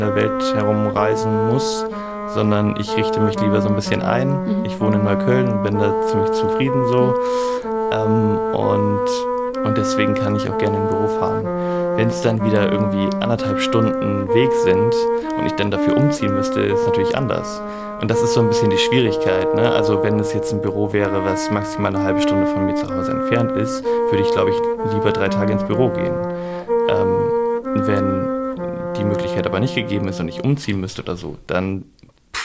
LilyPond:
\new Staff \with { instrumentName = "bassoon" } { \time 4/4 \tempo 4 = 63 c'4 a4 gis4 a8 g8 | fis4 g4 a4 b4 | a4 b4 c'4 a4 | f4 g4 c'4 ais4 |
dis'8 d'8 c'8 ais8 gis4 ais4 | dis2 dis'4 d'4 | c'4 ais4 a8 g8 f4 | ais4 c'4 f2 | }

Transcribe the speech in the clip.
der Welt herumreisen muss, sondern ich richte mich lieber so ein bisschen ein. Mhm. Ich wohne in Neukölln und bin da ziemlich zufrieden so. Mhm. Ähm, und, und deswegen kann ich auch gerne in ein Büro fahren. Wenn es dann wieder irgendwie anderthalb Stunden Weg sind und ich dann dafür umziehen müsste, ist es natürlich anders. Und das ist so ein bisschen die Schwierigkeit. Ne? Also wenn es jetzt ein Büro wäre, was maximal eine halbe Stunde von mir zu Hause entfernt ist, würde ich, glaube ich, lieber drei Tage ins Büro gehen. Ähm, wenn die Möglichkeit aber nicht gegeben ist und ich umziehen müsste oder so, dann